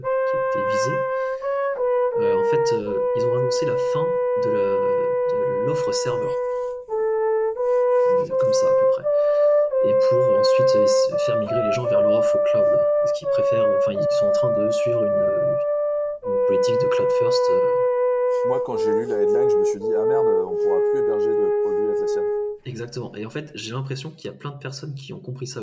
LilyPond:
\new Staff \with { instrumentName = "horn" } { \time 4/4 \tempo 4 = 85 c''2 cis''8 b'8 ais'4 | b'1~ | b'4.~ b'16 a'4 b'4 c''16~ | c''8. d''4 c''2 d''16~ |
d''16 e''8 d''2 cis''4 d''16~ | d''2. b'4~ | b'2~ b'8 a'8 gis'4 | a'4 gis'2. | }